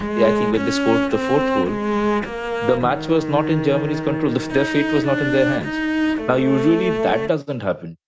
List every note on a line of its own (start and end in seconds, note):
0.00 0.54 G#3
0.56 1.11 C#4
1.11 1.67 C4
1.67 2.23 G#3
2.24 2.80 A#3
2.82 4.50 D#3
4.50 5.04 D#4
5.04 5.60 D4
5.64 6.17 D#4
6.17 7.29 A3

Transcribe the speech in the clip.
I think when they scored the fourth goal, the match was not in Germany's control. Their fate was not in their hands. Now, usually that doesn't happen.